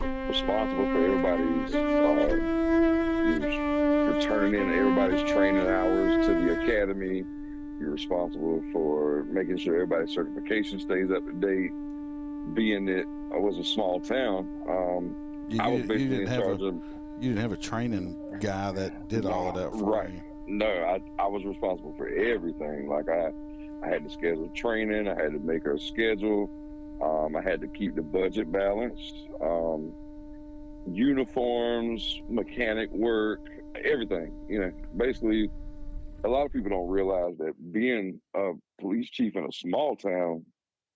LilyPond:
\new Staff \with { instrumentName = "viola" } { \time 4/4 \tempo 4 = 53 c'4. d'8 e'4 d'4 | c'8 d'8 e'4 d'2~ | d'1~ | d'1~ |
d'1~ | d'1~ | d'1~ | d'1 | }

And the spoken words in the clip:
responsible for everybody's uh, you're for turning in everybody's training hours to the academy. You're responsible for making sure everybody's certification stays up to date. Being that I was a small town, um, you, I was basically didn't in have charge a of you didn't have a training guy that did all of that for Right. you. No, I I was responsible for everything. Like I I had to schedule training, I had to make her schedule, um, I had to keep the budget balanced, um, uniforms, mechanic work, everything. You know, basically, a lot of people don't realize that being a police chief in a small town